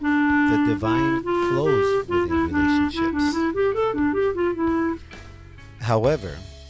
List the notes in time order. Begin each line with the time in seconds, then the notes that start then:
0.00 D4
0.80 E4
1.23 F4
1.62 G4
2.08 F4
2.27 E4
2.49 D4
2.93 E4
3.12 D4
3.31 E4
3.54 G4
3.74 A4
3.94 D4
4.13 G4
4.34 F4
4.54 E4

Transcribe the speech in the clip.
the divine flows within relationships. However,